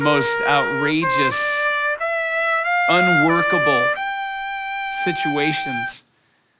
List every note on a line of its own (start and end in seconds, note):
0.00 0.96 A#4
1.01 1.30 C5
1.30 1.96 D5
1.99 2.64 E5
2.64 3.28 F5
3.28 3.94 D5
3.95 5.93 G5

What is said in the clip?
most outrageous, unworkable situations,